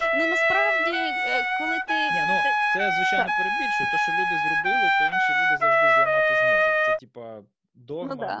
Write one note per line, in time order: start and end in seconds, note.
0.00 0.92 E5
0.92 1.85 F#5
1.87 2.79 G#5
2.79 3.25 F#5
3.26 4.64 G#5
4.64 5.10 G5
5.11 5.58 F#5
5.60 6.05 E5
6.05 6.98 D#5